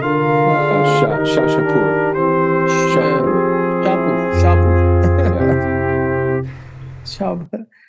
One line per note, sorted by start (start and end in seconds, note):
0.00 1.07 D3
0.00 1.09 F4
0.00 0.56 A#4
0.00 1.08 F5
0.56 1.10 G#4
1.09 2.15 D#3
1.09 1.63 D#4
1.09 3.79 G4
1.09 2.14 A#4
1.63 2.15 D4
2.14 3.22 E3
2.14 6.44 C4
2.14 3.21 C5
3.23 4.30 F3
3.23 5.39 G#4
3.79 4.31 E4
4.31 5.38 F2
4.31 5.37 F4
5.37 6.46 C3
5.37 6.45 E4
5.37 6.46 G4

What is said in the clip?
Uh, Shah, Shah Shapur. Shapur. Shabu, Shabu. Yeah. Shabu.